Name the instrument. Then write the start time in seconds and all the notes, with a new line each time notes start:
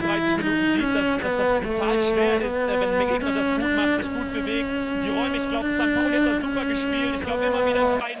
cello
0.00 E4
0.41 D#4
0.80 C#4
1.21 B3
1.63 A3
2.41 B3
3.21 C#4
3.60 D4
4.02 C#4
5.61 D4
6.41 C#4
7.23 B3